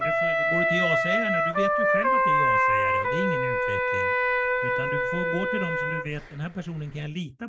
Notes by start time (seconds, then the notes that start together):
0.00 E5
1.54 D5
2.04 C5
3.04 B4